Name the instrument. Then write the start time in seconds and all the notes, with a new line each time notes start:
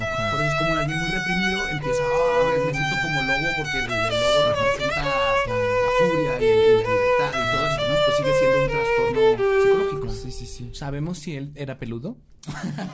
violin
0.00 E5
0.87 F#5
1.82 B4
2.73 G5
3.64 F#5
3.89 E5
4.10 D5
4.53 C#5
4.79 D5
4.90 E5
5.03 C#5
5.47 B4
6.39 A4
6.84 B4
7.32 E5
7.77 D5
8.22 C5
8.68 A#4
9.14 A4
9.37 G4